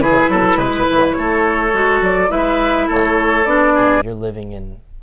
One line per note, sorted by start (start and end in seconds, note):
0.00 0.28 E3
0.00 1.72 E4
0.00 0.30 G#4
0.00 1.12 B4
0.28 0.56 F#3
0.28 0.58 A4
0.56 0.84 G#3
0.56 1.16 B4
0.90 1.17 E3
1.12 1.73 A3
1.12 2.31 A4
1.12 1.98 C#5
1.72 2.01 G#3
1.72 2.28 F#4
2.01 2.30 F#3
2.01 2.30 D5
2.28 2.87 G#3
2.28 3.43 E4
2.28 2.87 B4
2.28 2.88 E5
2.87 3.45 A3
2.87 3.73 A4
2.87 3.45 C#5
3.45 4.02 B3
3.45 4.02 D4
3.45 4.02 D5
3.74 4.02 G#4